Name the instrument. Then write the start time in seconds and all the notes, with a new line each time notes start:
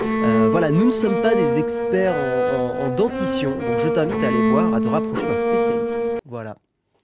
double bass
0.00 A3
1.03 A#3
2.05 B3
3.08 C4
3.59 A#3
4.12 A3
5.20 A#3